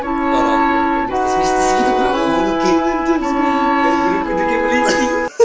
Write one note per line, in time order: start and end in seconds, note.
0.00 1.05 C#4
0.00 1.07 E4
0.00 1.07 C#5
0.00 1.10 A5
1.07 2.12 D#4
1.07 2.12 F#4
1.07 3.18 B4
1.07 2.13 F#5
2.12 3.18 E4
2.12 5.28 E4
2.12 3.18 G#5
3.19 4.24 C#4
3.19 4.25 C#5
3.19 4.24 A5
4.24 5.28 B3
4.24 5.28 G#4
4.24 5.28 G#5